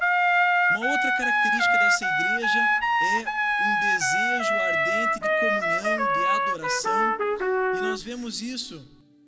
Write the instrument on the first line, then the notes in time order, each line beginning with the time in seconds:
trumpet
0.00 F5
0.81 F#5
1.21 G#5
1.59 F5
2.01 F#5
2.41 G#5
2.81 A#5
3.25 G#5
4.00 F#5
4.39 E5
5.21 D#5
5.61 E5
5.83 D#5
5.98 C#5
6.62 B4
6.84 A4
7.19 G#4
7.40 F#4